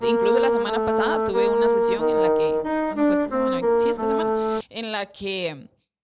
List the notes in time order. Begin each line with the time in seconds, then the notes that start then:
0.00 A#3
0.66 A3
1.32 A#3
1.98 D#3
2.63 D#4
2.95 D4
3.30 C4
3.61 A#3
3.97 A3